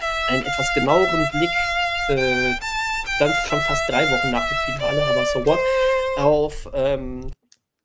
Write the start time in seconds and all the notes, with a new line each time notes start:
0.00 E5
0.44 F5
0.88 E5
1.31 F5
2.16 G5
2.61 A5
3.06 G5
3.25 F5
3.49 E5
3.90 F5
4.34 E5
4.79 D5
5.46 C5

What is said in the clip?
einen etwas genaueren Blick, äh, dann schon fast drei Wochen nach dem Finale, aber so what, auf ähm,